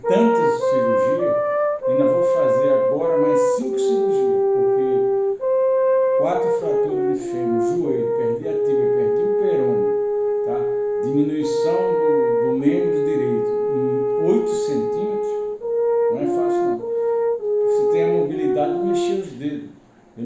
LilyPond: \new Staff \with { instrumentName = "horn" } { \time 4/4 \tempo 4 = 100 ais'4 c''4 d''4 c''4~ | c''4 b'4 g'2~ | g'4 c''4. ais'8 gis'8 fis'8 | f'4 ais'4 gis'2~ |
gis'2. ais'4~ | ais'4 gis'2.~ | gis'2 ais'4 f'4 | ais'4 gis'4. fis'8 f'4 | }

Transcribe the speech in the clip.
tantas cirurgias, ainda vou fazer agora mais cinco cirurgias, porque quatro fraturas de fêmur, joelho, perdi a tíbia, perdi o perônio, tá? diminuição do, do membro direito em 8 centímetros, não é fácil não. Você tem a mobilidade de mexer os dedos. Eu